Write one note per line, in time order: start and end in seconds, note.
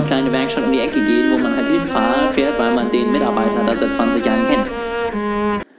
0.00 0.92 A#3
0.92 1.38 D#4
1.41 1.87 C#4
1.87 2.34 C4
2.35 2.79 A#3
2.79 3.72 G#3
3.74 4.20 C#4
4.20 4.67 C4
4.67 5.12 A#3
5.12 5.59 G#3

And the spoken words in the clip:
die kleine Werkstatt um die Ecke gehen, wo man halt hinfährt, weil man den Mitarbeiter da seit 20 Jahren kennt.